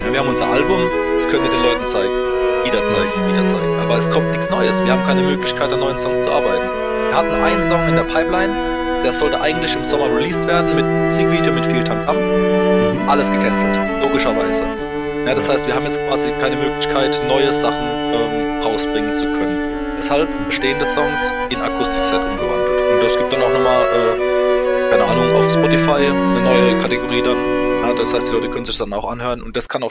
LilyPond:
<<
  \new Staff \with { instrumentName = "violin" } { \time 4/4 \tempo 4 = 67 b'4. cis''8 dis''2 | cis''2 dis''2 | e''4 fis''2~ fis''8 e''8~ | e''4. d''4 e''4.~ |
e''8 fis''2.~ fis''8~ | fis''2. g''4 | fis''4 d''4 e''4 d''8 cis''8 | d''4 cis''4 b'2 | }
  \new Staff \with { instrumentName = "violin" } { \time 4/4 fis'4 gis'8 ais'8 b'2~ | b'4 ais'4 b'2~ | b'2. a'8 g'8~ | g'4. a'4 b'4 a'8~ |
a'1~ | a'2. b'4 | cis''4 b'4 cis''4 b'4~ | b'4 ais'4 fis'2 | }
  \new Staff \with { instrumentName = "viola" } { \time 4/4 dis'4 e'4 fis'4 gis'4~ | gis'4 fis'2. | e'2~ e'8 dis'4 e'8~ | e'4. d'2 cis'8~ |
cis'8 d'2.~ d'8~ | d'1 | cis'4 fis'4 g'8 fis'4. | g'8 e'8 cis'8 d'16 e'16 d'2 | }
  \new Staff \with { instrumentName = "cello" } { \time 4/4 b,4 b4. ais8 gis8 fis8 | e4 fis4 b,4 b8 a8 | gis8 e8 b4. b,4 e8~ | e4. fis4 g4 a8~ |
a8 d2.~ d8~ | d4 d'4 cis'4 b4 | ais4 b4. ais8 b4 | e4 fis4 b,2 | }
>>